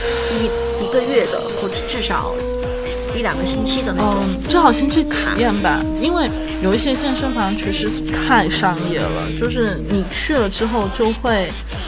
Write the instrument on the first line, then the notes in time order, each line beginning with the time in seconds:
tuba
0.00 A#3
2.19 B3
3.31 C4
4.45 D4
5.58 D#4
7.75 D#3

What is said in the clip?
一一个月的，或者至少一两个星期的那种。嗯，最好先去体验吧，因为有一些健身房确实太商业了，就是你去了之后就会